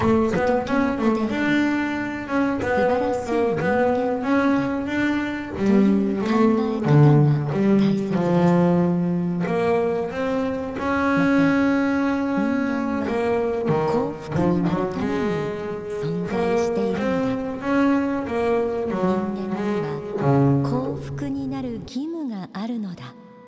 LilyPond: \new Staff \with { instrumentName = "double bass" } { \time 4/4 \tempo 4 = 92 a8 b8 cis'8 a8 d'4. cis'8 | b4 ais8 b4 cis'4 d'8~ | d'8 g4 a4 d4 g8~ | g8 f2 ais4 c'8~ |
c'8 cis'2.~ cis'8 | ais4 dis4 f8 fis8 gis4~ | gis4 ais4 c'4 cis'4 | ais4 fis4 gis4 cis4 | }